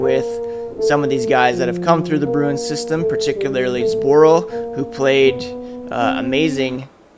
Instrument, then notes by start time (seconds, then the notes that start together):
tuba
0.00 A#3
0.76 A3
1.51 F3
2.23 A#3
2.98 A3
3.35 G3
3.77 A3
4.50 A#3
5.24 B3
5.99 C4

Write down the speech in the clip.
with some of these guys that have come through the Bruins system, particularly Zboril, who played uh, amazing.